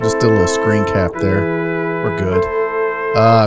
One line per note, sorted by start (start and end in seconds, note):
0.00 1.13 A3
0.00 1.13 C4
0.00 1.14 E4
0.00 1.11 A4
1.13 2.28 E3
1.13 3.43 E4
1.13 2.29 G#4
1.13 2.29 B4
2.28 3.43 A3
2.28 3.43 A4
2.28 3.43 C5